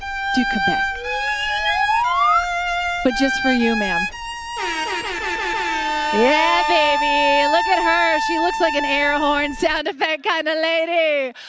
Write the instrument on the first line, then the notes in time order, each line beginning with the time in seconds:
violin
0.00 G5
1.03 G#5
2.03 F5
3.08 G5
3.59 G#5
4.11 A#5
5.13 A5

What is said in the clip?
du Quebec. But just for you, ma'am. Yeah, baby. Look at her. She looks like an air horn sound effect kind of lady.